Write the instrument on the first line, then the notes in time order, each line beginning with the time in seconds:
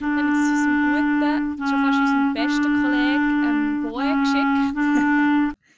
clarinet
0.00 D4
1.58 C#4
2.34 D4
3.95 C#4
4.73 D4